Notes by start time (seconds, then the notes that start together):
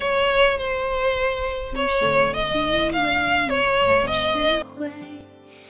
0.00 C#5
0.57 C5
1.75 C#5
2.33 D#5
2.92 F5
3.49 C#5
4.07 D#5